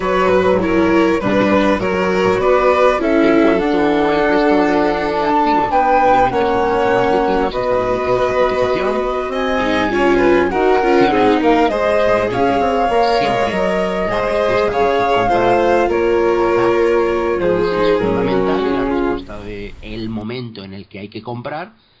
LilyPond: <<
  \new Staff \with { instrumentName = "flute" } { \time 4/4 \tempo 4 = 100 cis''8 b'8 cis''4 b'4 cis''4 | d''4 e''4 fis''2~ | fis''8 a''4 g''4 fis''4.~ | fis''8 dis''2. gis''8~ |
gis''4. fis''4. f''8 dis''8~ | dis''8 f''2 dis''4.~ | dis''8 f''2 cis''4.~ | cis''4 c''4 ais'4 gis'4 | }
  \new Staff \with { instrumentName = "violin" } { \time 4/4 b'4 ais'4 b'4 ais'4 | b'4 a'2.~ | a'4. b'4 cis''4.~ | cis''8 b'2. dis''8~ |
dis''8 cis''8 b'8 ais'4 gis'8 ais'8 c''8~ | c''8 cis''2. c''8~ | c''8 cis''4 c''4 ais'4.~ | ais'4 gis'4. fis'4 f'8 | }
  \new Staff \with { instrumentName = "viola" } { \time 4/4 fis'4 e'4 d'4 fis'4~ | fis'4 e'4 d'2~ | d'2~ d'8 cis'4.~ | cis'8 fis'2.~ fis'8 |
dis'8 f'4 fis'8 f'8 dis'4 gis'8~ | gis'4. ais'2 gis'8~ | gis'4. f'2~ f'8~ | f'4. dis'8 cis'2 | }
  \new Staff \with { instrumentName = "bassoon" } { \time 4/4 fis2 g4 fis4 | b4 cis'4 d'2~ | d'4. b4 ais4.~ | ais8 b2. c'8~ |
c'8 cis'4 dis'8 cis'8 c'8 ais8 gis8~ | gis8 cis'8 c'8 ais8 gis8 fis4 gis8~ | gis8 cis4 a4 ais4.~ | ais4 f4 fis4 cis4 | }
>>